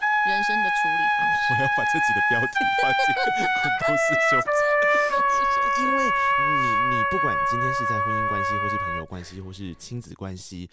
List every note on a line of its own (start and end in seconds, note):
0.00 2.54 G#5
2.54 3.16 G5
3.16 3.80 F#5
3.80 4.44 E5
4.46 5.09 D5
5.09 9.08 C#5